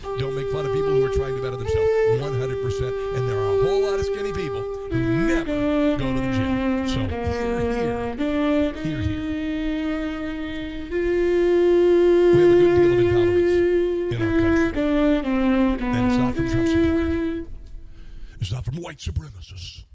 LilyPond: \new Staff \with { instrumentName = "viola" } { \time 4/4 \tempo 4 = 110 g'2. a'4 | g'1~ | g'4 e'4 d'4 c'4~ | c'4 ais2 d'4 |
dis'1 | f'1~ | f'2 e'4 d'4 | c'4 b4 e'2 | }